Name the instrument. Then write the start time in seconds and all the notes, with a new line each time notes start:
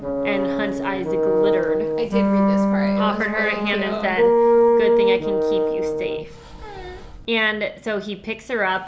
bassoon
0.00 C#3
1.03 D#3
2.10 G3
3.12 G#3
4.15 A#3
5.19 D#3